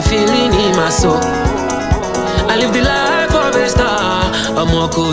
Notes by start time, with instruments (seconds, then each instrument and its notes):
0.00 bassoon C#4, clarinet G#4, oboe E5, flute G#5
0.48 bassoon B3, oboe D#5
0.98 bassoon A#3, clarinet C#4, oboe C#5, flute F#5
1.48 bassoon G#3, oboe B4, flute E5
1.99 bassoon F#3, clarinet F#4, oboe A#4, flute D#5
2.50 flute E5
2.99 bassoon B3, oboe B4, flute D#5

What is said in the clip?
feeling in my soul. I live the life of a star. I'm go